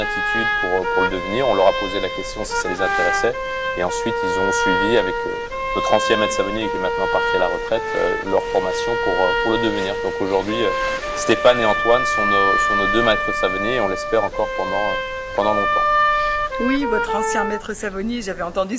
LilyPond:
\new Staff \with { instrumentName = "oboe" } { \time 4/4 \tempo 4 = 109 gis'4. ais'8 c''2~ | c''8 ais'16 gis'16 g'4 c''4 ais'4~ | ais'2 c''2 | ais'2 a'4 ais'4~ |
ais'2. c''4 | d''1~ | d''2 c''2 | d''2 c''8 ais'8 a'4 | }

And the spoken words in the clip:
attitude pour, pour le devenir. On leur a posé la question si ça les intéressait et ensuite ils ont suivi avec euh, notre ancien maître savonnier qui est maintenant parti à la retraite leur formation pour, pour le devenir. Donc aujourd'hui Stéphane et Antoine sont nos, sont nos deux maîtres savonniers et on l'espère encore pendant, pendant longtemps. Oui, votre ancien maître savonnier, j'avais entendu